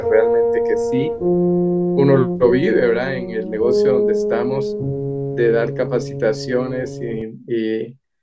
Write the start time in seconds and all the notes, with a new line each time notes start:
0.01 A#3
1.20 F3
2.42 F#3
3.59 G#3
4.80 C#3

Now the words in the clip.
realmente que sí. Uno lo vive, ¿verdad? En el negocio donde estamos, de dar capacitaciones y,